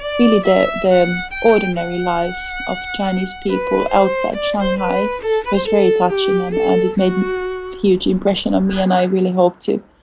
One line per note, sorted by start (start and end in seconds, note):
0.00 0.43 D5
0.43 0.87 E5
0.90 1.30 F#5
1.30 1.74 G5
1.76 3.48 F#5
3.48 3.88 B4
3.88 4.32 C5
4.33 4.55 D5
4.60 4.77 C5
4.77 5.21 B4
5.22 5.44 A4
5.44 5.54 B4
5.54 5.65 C5
5.65 6.09 A4
6.09 6.51 G4
6.51 6.94 A4
6.98 7.85 F#4